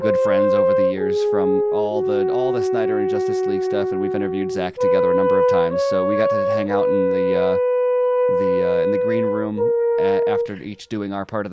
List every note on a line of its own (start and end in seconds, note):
0.00 0.95 C5
0.96 1.90 G#4
1.90 4.76 F#4
4.76 5.70 B4
5.70 6.65 C#5
6.68 9.54 B4
9.56 10.52 A#4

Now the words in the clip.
good friends over the years from all the all the Snyder and Justice League stuff, and we've interviewed Zack together a number of times. So we got to hang out in the uh, the uh, in the green room after each doing our part of